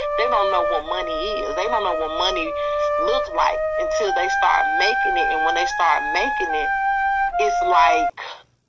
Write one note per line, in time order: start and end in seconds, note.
0.00 0.81 D5
0.84 2.44 D#5
2.44 3.25 D5
3.27 4.05 D#5
4.05 5.68 G5
5.68 6.48 G#5
6.48 7.29 G5
7.31 8.10 F5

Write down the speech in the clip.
they don't know what money is. They don't know what money looks like until they start making it. And when they start making it, it's like